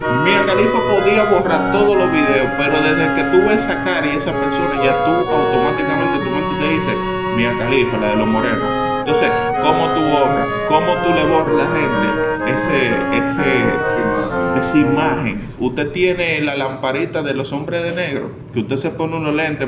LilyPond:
<<
  \new Staff \with { instrumentName = "flute" } { \time 4/4 \tempo 4 = 126 dis''2 f''4 fis''4 | dis''4 f''2. | cis''4 gis''4 f''4 fis''4 | gis''4 ais''2.~ |
ais''2 gis''4 fis''4~ | fis''4 f''4 dis''4 f''8 dis''8 | cis''2 c''4 cis''4 | ais'4 c''4 a'4 ais'4 | }
  \new Staff \with { instrumentName = "oboe" } { \time 4/4 ais'4 b'2 ais'4 | gis'1~ | gis'4 cis''2.~ | cis''1~ |
cis''4 dis''2 cis''4 | dis''4. cis''4 c''4. | ais'2 gis'2 | fis'2 f'2 | }
  \new Staff \with { instrumentName = "clarinet" } { \time 4/4 fis'2 gis'4 cis'4 | c'4 cis'2.~ | cis'4 gis'2 fis'4~ | fis'8 f'8 fis'2.~ |
fis'2 gis'4 ais'4 | gis'2.~ gis'8 fis'8 | f'4 dis'2 cis'4~ | cis'4 dis'4 c'4 cis'4 | }
  \new Staff \with { instrumentName = "bassoon" } { \time 4/4 dis'8 cis'8 b4 gis4 fis4 | gis4 cis2.~ | cis4 cis'4 b4 ais4 | cis'4 fis2. |
fis'8 f'8 dis'8 cis'8 c'4 ais4 | c'4 cis'4 gis4 f4 | ais8 gis8 g8 dis8 gis8 fis8 f8 cis8 | fis8 f8 dis4 f4 ais,4 | }
>>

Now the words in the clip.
Mia Khalifa podía borrar todos los videos, pero desde que tú ves esa cara y esa persona, ya tú automáticamente tu mente te dice, Mia Khalifa, la de los morenos. Entonces, ¿cómo tú borras? ¿Cómo tú le borras a la gente ese, ese, Esa imagen. esa imagen? Usted tiene la lamparita de los hombres de negro, que usted se pone unos lentes,